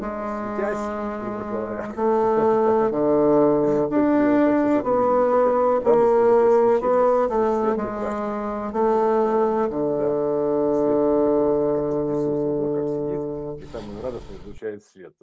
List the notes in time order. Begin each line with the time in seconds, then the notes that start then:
0.00 G#3
1.95 A3
2.91 D3
3.89 D4
4.83 B3
5.84 A#3
6.80 B3
7.29 A3
7.76 G#3
8.72 A3
9.70 D3